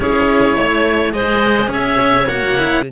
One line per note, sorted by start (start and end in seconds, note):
0.00 0.57 C#4
0.00 1.12 E4
0.00 0.56 G#4
0.00 1.12 C#5
0.56 1.13 A3
0.56 1.13 C#5
1.12 1.67 G#3
1.12 2.26 G#4
1.12 1.71 C5
1.12 1.69 D#5
1.67 2.25 C#4
1.67 2.83 C#5
1.67 2.27 E5
2.25 2.83 A#3
2.25 2.57 F#4
2.25 2.83 F#5
2.57 2.83 E4